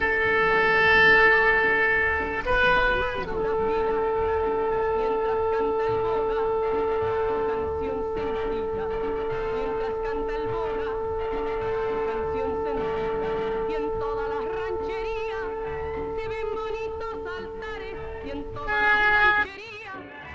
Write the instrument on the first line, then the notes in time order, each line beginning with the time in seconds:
oboe
0.00 A4
2.45 B4
3.26 A4
18.66 G#4